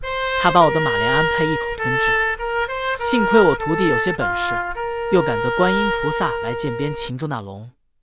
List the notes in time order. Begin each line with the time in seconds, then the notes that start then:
0.02 C5
0.59 A#4
1.77 A4
2.38 A#4
2.68 C5
2.99 A#4
3.59 A4
4.18 F4
4.75 A#4